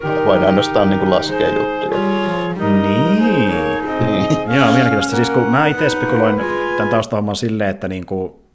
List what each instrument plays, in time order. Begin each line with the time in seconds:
0.00 double bass D#3, clarinet D#4 A#4, saxophone G4
1.27 double bass G#3, saxophone G#4, clarinet C5
1.90 double bass G3, clarinet F4 C#5
2.26 double bass F3
2.54 double bass G3, clarinet D#4 D#5, saxophone A#4
3.15 double bass G#3, saxophone G#4, clarinet C5
3.49 double bass A#3, clarinet C#5
3.85 double bass C4, clarinet D#5
4.46 clarinet C#4 F5, double bass C#4
5.09 double bass A#3, saxophone A#4, clarinet F#5
5.70 double bass B3, clarinet D#4, saxophone B4
6.06 double bass A#3
6.37 double bass G#3, clarinet F4 G#5